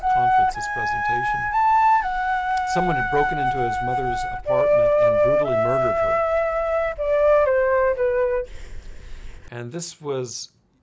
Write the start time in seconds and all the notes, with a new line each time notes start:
0.00 F#5
0.54 G#5
1.52 A5
2.02 F#5
4.45 D5
5.43 E5
6.98 D5
7.45 C5
7.95 B4